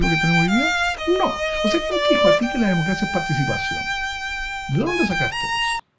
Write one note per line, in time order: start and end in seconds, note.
0.01 0.48 G5
0.48 0.96 F5
0.98 1.91 D#5
1.91 2.40 D5
2.41 4.83 G5
4.86 5.09 G#5
5.09 5.31 G5
5.31 5.80 A#5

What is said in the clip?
lo que tenemos hoy día? No. O sea, ¿quién dijo a ti que la democracia es participación? ¿De dónde sacaste eso?